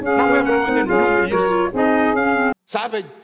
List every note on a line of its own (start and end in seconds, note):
0.00 0.21 C#4
0.00 0.66 C#4
0.00 0.45 G#4
0.00 0.44 F5
0.26 0.45 B3
0.44 0.66 A#3
0.44 0.86 A#4
0.44 0.87 F#5
0.66 0.87 C4
0.66 0.85 D#4
0.85 1.30 C#4
0.85 1.27 F4
0.85 1.28 G#4
0.85 1.30 F5
1.28 1.73 F#3
1.28 1.48 F#4
1.28 1.70 A#4
1.28 1.73 C#5
1.48 1.69 F4
1.72 2.13 C4
1.72 2.16 D#4
1.72 2.53 G#4
1.72 2.15 D#5
2.13 2.53 C#4
2.13 2.35 C#4
2.13 2.53 F5
2.35 2.53 C4